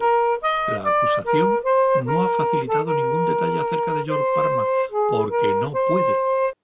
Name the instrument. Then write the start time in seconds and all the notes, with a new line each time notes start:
saxophone
0.00 A#4
0.41 D#5
0.82 D5
1.24 A#4
1.63 C5
2.05 A#4
2.66 A4
2.84 A#4
4.07 C5
4.89 G#4
5.28 A#4
5.73 C5